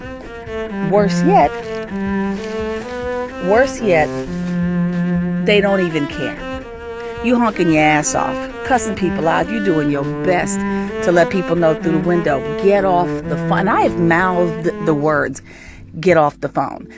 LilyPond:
\new Staff \with { instrumentName = "cello" } { \time 4/4 \tempo 4 = 127 c'8 ais8 a8 g8 f4 ais8 a8 | g4 a4 b4 c'4 | c4 f2. | f'8 e'8 d'8 c'8 ais2 |
dis'8 d'8 c'4 ais8 a8 g8 c'8 | d'4 d4 g4 a8 b8 | c'8 a8 fis8 gis8 a4 d4 | e4 a,4 a4 gis4 | }